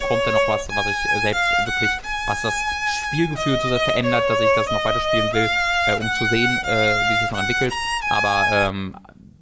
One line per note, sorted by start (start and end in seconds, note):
0.00 0.66 C#5
0.69 1.32 G#5
1.32 1.65 F5
1.65 1.99 F#5
2.03 3.35 G#5
3.35 4.02 D#5
4.02 4.67 C#5
4.67 5.33 D#5
5.33 5.99 F5
6.01 6.63 F#5
6.63 7.30 F5
7.34 7.67 F#5
7.69 8.01 A#5
8.01 8.68 G#5